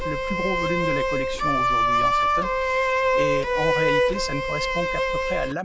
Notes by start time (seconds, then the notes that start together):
0.00 C5
1.39 D5
2.42 C5
3.43 B4
4.13 C5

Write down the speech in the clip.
le plus gros volume de la collection aujourd'hui en fait. Et en réalité, ça ne correspond qu'à peu près à la